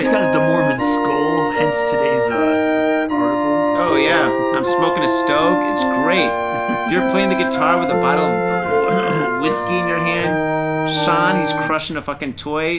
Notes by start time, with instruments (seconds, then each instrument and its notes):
0.00 tuba C4, trombone D#4, horn C5, trumpet G#5
0.77 tuba D4, trombone F4, horn A#4, trumpet A#5
1.52 tuba A#3, trombone A#4, horn D5
2.30 tuba D#4, horn D#5, trumpet G5
3.08 tuba D4, trombone F4, horn D5, trumpet A#5
3.86 tuba E4, trombone G4, horn C5
4.62 trombone F4, tuba F4, trumpet A5
5.00 tuba E4
5.39 tuba D4, horn D5
5.78 tuba C4
6.16 tuba A#3, trumpet G5
6.94 tuba C4, trombone E4, horn C5
7.53 trumpet F5
7.88 tuba F3, trombone A4
8.63 tuba A3, trombone F4
9.39 tuba A#3, horn A#4, trumpet D5
10.20 tuba D#3, trombone D#4, trumpet G5
10.94 trombone D4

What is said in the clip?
it's got the morbid skull. Hence today's uh, articles. Oh yeah, I'm smoking a Stogue. It's great. You're playing the guitar with a bottle of whiskey in your hand. Sean, he's crushing a fucking toy.